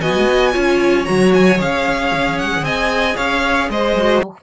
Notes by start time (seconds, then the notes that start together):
0.00 B3 F#4 D#5 G#5
0.51 C#4 F4 C#5
1.04 F#3 F#4 A#5
1.33 G#5
1.58 C#4 G#4 F5
2.38 F#5
2.62 C4 D#5 G#5
3.16 C#4 C#5 F5
3.69 G#3 C5 D#5
3.98 F#4